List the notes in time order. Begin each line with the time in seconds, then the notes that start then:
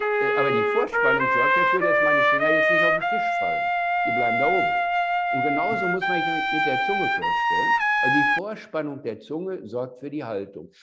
0.00 G#4
0.92 A#4
1.19 C5
1.80 D5
2.39 D#5
3.00 F5
6.00 G5
7.21 A#5
7.79 G#5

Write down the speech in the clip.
Äh, aber die Vorspannung sorgt dafür, dass meine Finger jetzt nicht auf den Tisch fallen. Die bleiben da oben. Und genauso muss man sich mit der Zunge vorstellen. Also die Vorspannung der Zunge sorgt für die Haltung.